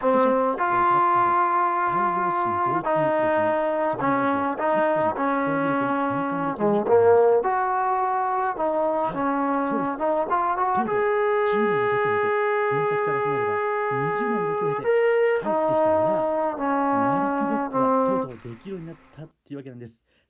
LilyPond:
\new Staff \with { instrumentName = "trombone" } { \time 4/4 \tempo 4 = 105 c'4 f'2.~ | f'4 dis'2 cis'4 | dis'4 cis'2~ cis'8 gis8 | ais4 fis'2 dis'4 |
cis'4. dis'8 f'8 fis'8 gis'4~ | gis'1~ | gis'2 ais'4 dis'4~ | dis'4 cis'2 c'4 | }